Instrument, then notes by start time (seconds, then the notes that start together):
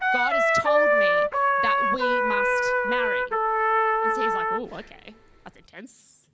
trumpet
0.00 F#5
0.30 E5
0.64 D5
1.32 C#5
1.99 B4
3.31 A4